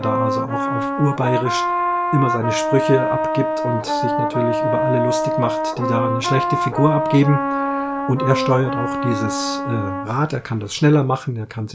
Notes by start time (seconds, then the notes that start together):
0.00 C4
0.47 C#4
1.23 D#4
1.44 F4
2.41 D#4
3.86 D4
4.32 D#4
5.79 C4
6.23 F4
6.74 D#4
7.21 C#4
8.14 C4
8.65 C#4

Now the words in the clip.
da also auch auf Urbayerisch immer seine Sprüche abgibt und sich natürlich über alle lustig macht, die da eine schlechte Figur abgeben. Und er steuert auch dieses äh, Rad, er kann das schneller machen, er kann es